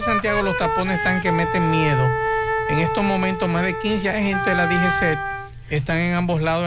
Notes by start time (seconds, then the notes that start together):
0.00 D5
0.24 C#5
0.43 B4
0.61 A4
0.85 G#4
1.24 A4
4.30 G4